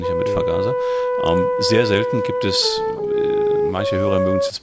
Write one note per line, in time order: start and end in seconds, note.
0.00 2.61 B4
2.61 2.97 A4
2.97 3.72 G#4
3.76 4.50 C#5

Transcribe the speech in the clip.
nicht mit mhm. Vergaser. Ähm, sehr selten gibt es, äh, manche Hörer mögen es jetzt